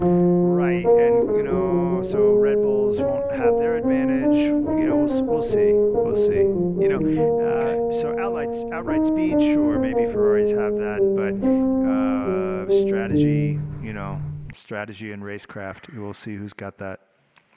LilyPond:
\new Staff \with { instrumentName = "tuba" } { \time 4/4 \tempo 4 = 142 f2 ais4 gis8 fis8 | f8 fis8 gis2 cis'4 | ais4 c'4 d'4 dis'8 d'8 | c'8 ais8 gis4 ais8 gis8 g8 f8 |
g8 dis8 ais2.~ | ais4 dis'4 d'4 c'8 ais8 | gis2 g4 c'4~ | c'4 fis4 g4 d4 | }